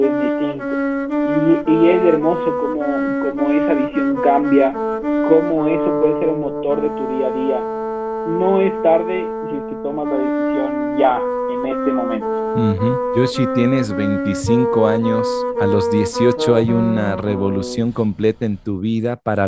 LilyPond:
\new Staff \with { instrumentName = "bassoon" } { \time 4/4 \tempo 4 = 108 d'4 cis'4 d'4 a4 | b4 cis'4 d'4 cis'8 b8 | cis'8 a8 d'4 d2 | a1~ |
a2 d'2 | b4 c'4 a4 b4 | c'4 cis'4 ais4 b4 | ais4 b8 dis8 fis4 b,4 | }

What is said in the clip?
es distinto. Y, y es hermoso cómo, cómo esa visión cambia, cómo eso puede ser un motor de tu día a día no es tarde si es que tomas la decisión ya, en este momento. Yoshi, tienes 25 años, a los 18 hay una revolución completa en tu vida para